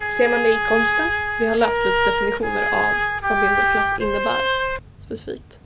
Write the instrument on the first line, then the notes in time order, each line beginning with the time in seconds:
oboe
0.00 G#4
1.59 A#4
2.42 G#4
3.22 G4
3.99 C5